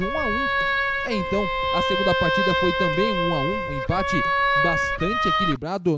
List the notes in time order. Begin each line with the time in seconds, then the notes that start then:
0.00 C#5
1.09 C5
3.90 C#5
4.98 D#5